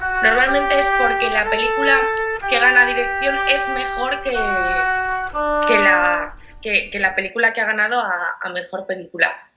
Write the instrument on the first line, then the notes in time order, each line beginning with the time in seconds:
oboe
0.00 F#4
0.46 G4
1.43 A4
2.41 G4
4.32 F#4
5.33 D4